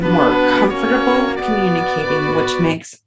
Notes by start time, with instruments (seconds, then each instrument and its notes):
0.00 cello B3, clarinet D4, horn F#4, oboe B4
0.69 cello A#3, clarinet C#4, oboe C#5
1.36 clarinet B3, cello B3, oboe D5
2.05 clarinet F#4, horn B4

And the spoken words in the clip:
more comfortable communicating, which makes